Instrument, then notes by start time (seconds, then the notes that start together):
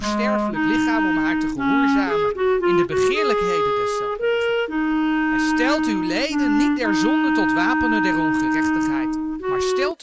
clarinet
0.01 G#3
0.52 D#4
1.56 C#4
2.06 G#4
2.35 F#4
2.59 F4
2.88 F#4
3.13 G#4
4.18 A#4
4.68 D#4
6.28 D4
6.79 D#4
9.39 F#4